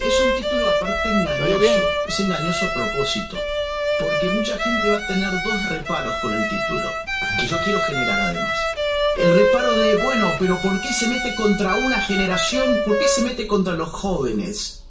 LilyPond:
\new Staff \with { instrumentName = "violin" } { \time 4/4 \tempo 4 = 144 c''4 d''4 e''4 d''4~ | d''4 e''2. | d''2. e''4 | fis''2 e''2~ |
e''4 g''4 e''4 f''4 | e''4 d''4 c''4 d''4 | e''4 fis''2. | g''4 fis''8 e''8 d''4 cis''4 | }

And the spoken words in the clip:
Es un título aparte engañoso. Es engañoso a propósito porque mucha gente va a tener dos reparos con el título, que yo quiero generar además. El reparo de, bueno, pero ¿por qué se mete contra una generación? ¿Por qué se mete contra los jóvenes?